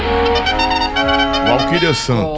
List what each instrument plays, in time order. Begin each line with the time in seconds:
0.00 double bass A#3, saxophone C#4, flute A#4 F#5
0.45 double bass C4, saxophone D#4, flute G#4
0.91 saxophone C#4, double bass C#4, flute E5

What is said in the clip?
Valquíria Santos.